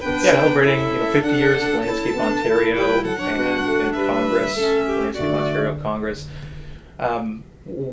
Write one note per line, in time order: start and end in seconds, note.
0.00 0.62 B3
0.00 0.61 D4
0.00 0.59 B4
0.00 0.61 G5
0.59 1.22 C#4
0.59 1.20 E4
0.59 2.71 A4
0.59 1.22 E5
1.20 1.81 D4
1.20 1.81 F#5
1.81 2.11 C#4
1.81 2.14 E4
1.81 2.72 A5
2.13 2.42 B3
2.13 2.44 D4
2.42 2.72 A3
2.42 3.16 E4
2.75 3.03 G3
2.75 3.03 B4
2.75 3.04 G5
3.03 3.34 F#3
3.03 3.18 A4
3.03 3.92 F#5
3.16 4.52 D4
3.16 3.33 C#5
3.35 3.66 B3
3.35 3.94 F#4
3.66 3.96 A3
3.92 4.55 G3
3.92 4.55 B4
3.92 5.13 E5
4.55 5.15 A3
4.55 5.15 C#4
4.55 4.85 A4
4.85 5.13 G4
5.13 5.79 D3
5.13 5.76 A3
5.13 5.74 F#4
5.13 5.75 D5